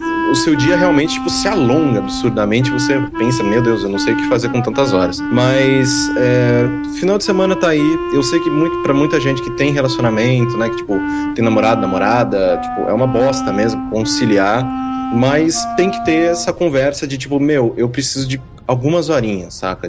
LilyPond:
\new Staff \with { instrumentName = "clarinet" } { \time 4/4 \tempo 4 = 116 e'4 d'4 c'2~ | c'4 d'4 e'4. d'8~ | d'8 cis'16 b16 cis'4 d'2~ | d'2 e'4 f'4~ |
f'2. e'4 | f'4 d'4 c'2 | b4 c'2 d'4 | c'2 ais2 | }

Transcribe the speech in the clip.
o seu dia realmente, tipo, se alonga absurdamente. Você pensa, meu Deus, eu não sei o que fazer com tantas horas. Mas é, final de semana tá aí. Eu sei que muito, para muita gente que tem relacionamento, né? Que, tipo, tem namorado, namorada, tipo, é uma bosta mesmo conciliar. Mas tem que ter essa conversa de, tipo, meu, eu preciso de algumas horinhas, saca?